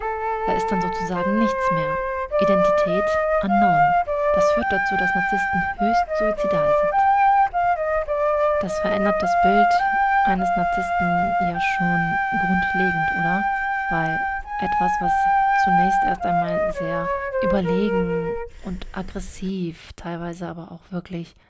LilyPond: \new Staff \with { instrumentName = "flute" } { \time 4/4 \tempo 4 = 104 a'2 c''2 | d''4 dis''4 f''4 d''4 | g''2 f''8 dis''8 d''4 | g''4 f''8 dis''8 d''4 dis''4 |
f''4 g''4 f''2 | g''1~ | g''4 gis''4 g''2 | f''8 dis''8 cis''4 c''8 ais'4. | }